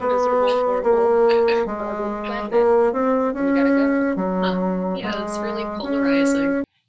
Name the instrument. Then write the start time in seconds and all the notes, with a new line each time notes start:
bassoon
0.00 B3
0.83 A#3
1.66 G#3
2.51 A#3
2.92 C4
3.33 C#4
4.16 F#3
5.02 G#3
5.81 C#4